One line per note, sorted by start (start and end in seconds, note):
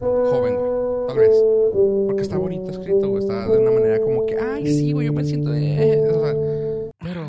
0.01 1.14 B3
1.14 1.72 A3
1.73 2.31 G3
2.31 2.87 F#3
2.87 3.45 G3
3.46 4.60 A3
4.60 5.76 D3
5.76 6.91 A3